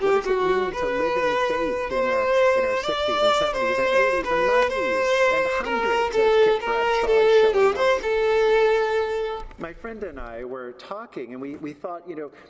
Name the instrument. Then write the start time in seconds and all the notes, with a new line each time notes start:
violin
0.00 G4
0.25 F#4
0.73 B4
1.90 C5
2.83 D5
3.53 C5
4.24 B4
4.69 C5
5.64 A#4
6.13 A4
6.61 A#4
7.07 A4
7.53 G4
7.75 C5
8.02 A4